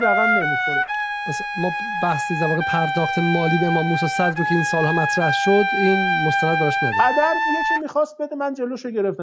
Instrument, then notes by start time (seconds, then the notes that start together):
trumpet
0.00 F5
0.41 F#5
0.87 G#5
2.59 G5
4.34 G#5
5.20 G5
6.92 A5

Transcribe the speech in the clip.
رقم نمی‌خوره. ما بحث در واقع پرداخت مالی به امام موسی صدر رو که این سالها مطرح شد این مستند براش نداره قدر میگه که می‌خواست بده من جلوشو گرفتم.